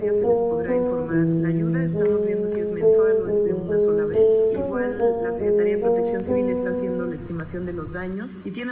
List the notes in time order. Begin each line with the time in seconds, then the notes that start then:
0.00 G#3
0.23 A#3
0.67 B3
1.09 E3
1.92 G#3
2.80 A3
3.26 G#3
3.46 F#3
3.67 G#3
4.12 A3
4.55 C#4
4.72 B3
4.98 A#3
5.39 G#3
5.81 A#3
6.27 B3